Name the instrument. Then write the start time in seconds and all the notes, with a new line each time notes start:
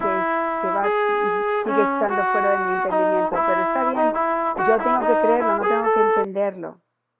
trombone
0.00 E4
0.82 G#4
1.67 C#4
2.09 F#4
2.90 D#4
3.34 E4
3.95 D#4
4.14 E4
4.58 F#4
4.79 E4
5.01 D#4
5.40 E4
5.62 G#4
5.83 A4